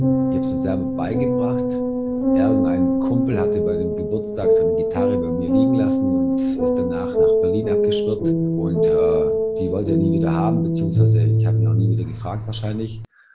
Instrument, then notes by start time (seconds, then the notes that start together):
tuba
0.00 C4
1.14 B3
2.20 C4
3.31 G#3
4.42 A3
4.94 B3
5.47 C4
6.58 B3
7.13 A3
7.63 G#3
8.20 E3
8.73 A3
9.85 E3
10.93 A2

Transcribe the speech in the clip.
Ich habe es mir selber beigebracht. Irgendein Kumpel hatte bei dem Geburtstag seine Gitarre bei mir liegen lassen und ist danach nach Berlin abgeschwirrt. Und äh, die wollte er nie wieder haben, beziehungsweise ich habe ihn auch nie wieder gefragt wahrscheinlich.